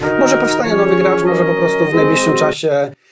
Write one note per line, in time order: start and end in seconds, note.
0.00 0.64 D#3
0.00 0.65 D#4
0.00 0.62 F#4
0.00 0.62 A#4
0.62 1.28 F3
0.62 1.91 C#4
0.62 1.28 G#4
0.62 1.26 C#5
1.26 1.92 F#3
1.26 1.91 A#4
1.26 2.53 D#5
1.91 2.53 G#3
1.91 2.53 C4
1.91 2.22 G#4
2.22 2.53 F#4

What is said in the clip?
może powstanie nowy gracz, może po prostu w najbliższym czasie